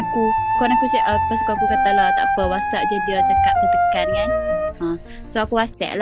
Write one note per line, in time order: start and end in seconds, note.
0.00 1.57 A5
1.57 2.36 G5
2.36 3.15 G#5
3.15 3.54 G5
3.54 3.94 F5
3.94 4.73 D#5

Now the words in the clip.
aku. Kawan aku siap uh, lepas aku, aku kata lah tak apa WhatsApp je dia cakap tertekan kan. Ha. So aku WhatsApp